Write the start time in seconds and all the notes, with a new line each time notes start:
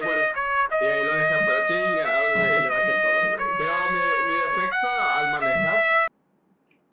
0.00 D#5
0.34 C#5
0.70 D#5
2.04 E5
2.69 D#5
3.38 C#5
4.71 F#5
5.41 E5